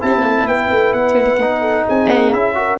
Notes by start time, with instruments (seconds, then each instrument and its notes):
0.00 tuba C4, trombone E4, horn G4, trumpet A5
0.21 horn A4
0.47 tuba B3, horn B4, trumpet G5
0.70 tuba A3
0.92 tuba B3, trumpet F#5
1.41 trombone D#4
1.60 horn A4
1.85 tuba C4, horn G#4, trumpet G#5
2.09 trumpet F#5
2.32 tuba C#4, trombone E4, trumpet E5
2.54 trombone F#4, horn A#4